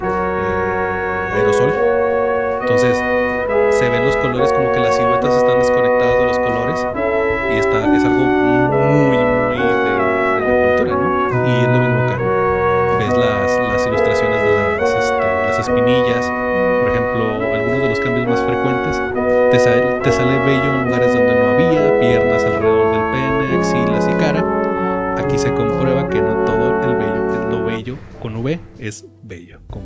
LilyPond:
<<
  \new Staff \with { instrumentName = "trumpet" } { \time 4/4 \tempo 4 = 69 cis''2. dis''4 | e''4 cis''4 dis''2 | e''4 fis''4 e''4 fis''8 e''8 | dis''8 cis''8 b'4 cis''4 dis''4 |
e''4 fis''8 e''8 dis''2 | e''4 fis''4 dis''4 e''4 | dis''4 e''4 cis''4. b'8 | a'4 gis'4 fis'2 | }
  \new Staff \with { instrumentName = "horn" } { \time 4/4 ais'4. b'8 cis''4 b'4~ | b'4 cis''4 b'2 | a'8 g'8 fis'4 b'4 fis'4~ | fis'2 ais'4 b'4~ |
b'4 cis''4 b'2 | gis'4 fis'2.~ | fis'4 e'2 cis'4~ | cis'1 | }
  \new Staff \with { instrumentName = "trombone" } { \time 4/4 fis'1 | gis'4 fis'2. | e'4 d'2 cis'4 | b8 cis'8 dis'4 fis'2 |
gis'4 fis'2. | e'4 cis'4 b4 cis'4 | b2 a4 gis4~ | gis8 fis4 f8 a2 | }
  \new Staff \with { instrumentName = "tuba" } { \time 4/4 fis4. gis8 ais4 b4 | gis4 ais4 b2 | cis'4 d'4 gis4 ais4 | b4 b,4 fis4 b4 |
ais8 gis8 ais4 b2 | cis'4 ais4 b4 ais4 | b4 gis4 a4 f4 | fis4 cis4 fis2 | }
>>